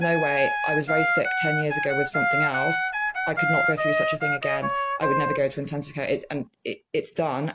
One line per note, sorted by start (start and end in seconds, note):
0.00 0.84 G#5
0.87 1.23 F5
1.23 1.65 F#5
1.69 1.88 G#5
1.88 2.09 F#5
2.13 2.52 F5
2.52 2.92 F#5
2.92 3.13 G#5
3.14 3.35 F#5
3.36 3.76 F5
3.76 4.18 D#5
4.20 4.41 F5
4.42 4.61 D#5
4.61 5.01 C#5
5.01 5.43 C5